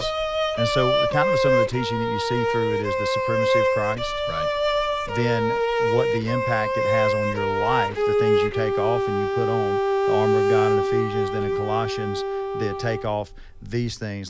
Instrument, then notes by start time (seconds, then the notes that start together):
violin
0.00 D#5
0.57 D5
1.11 C5
1.73 A#4
2.83 C5
3.97 D5
5.07 A#4
6.26 C5
7.34 A#4
7.95 G#4
8.52 G4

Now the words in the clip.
Yes. And so, kind of some of the teaching that you see through it is the supremacy of Christ. Right. Then, what the impact it has on your life, the things you take off and you put on, the armor of God in Ephesians. Then in Colossians, they take off these things.